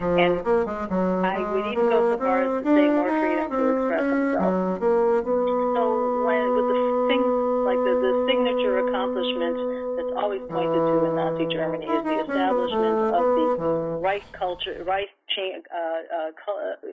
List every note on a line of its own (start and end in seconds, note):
0.00 0.43 F3
0.44 0.65 A#3
0.65 0.87 G#3
0.89 1.32 F#3
1.32 1.74 G#3
1.74 2.17 A#3
2.19 2.62 C4
2.63 3.05 D4
3.05 3.49 D#4
3.49 3.93 C4
3.94 4.38 C#4
4.39 4.79 F#3
4.79 5.23 A#3
5.23 10.49 B3
10.49 11.80 E3
11.86 12.03 E4
12.03 12.25 D#4
12.27 12.47 C#4
12.47 12.69 B3
12.69 13.13 A3
13.15 13.57 B3
13.57 14.01 E3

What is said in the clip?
and I would even go so far as to say more freedom to express themselves so when with the things like the, the signature accomplishment that's always pointed to in Nazi Germany is the establishment of the Reich culture, Reich, uh, uh, uh,